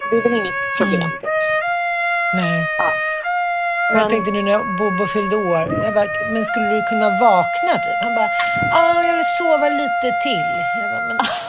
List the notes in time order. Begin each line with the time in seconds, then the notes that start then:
0.00 C#5
1.23 D#5
1.61 F5
2.41 D#5
3.23 F5
4.07 C#5
5.68 D#5
6.46 F5